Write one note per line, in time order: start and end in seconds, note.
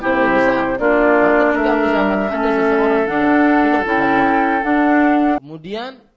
0.00 0.79 C3
0.00 0.77 E4
0.00 0.78 G4
0.00 0.78 C5
0.78 1.54 A#3
0.78 2.29 D4
0.78 1.53 F4
0.78 1.55 D5
1.53 1.93 A3
1.53 2.30 A#4
1.53 3.06 E5
1.96 2.32 G3
2.29 3.07 A3
2.29 3.06 C#4
2.29 5.38 A4
3.06 3.83 D4
3.06 3.84 D4
3.06 3.83 F#5
3.84 4.62 C#4
3.84 4.61 E4
3.84 4.63 G5
4.62 5.38 D4
4.62 5.38 F#5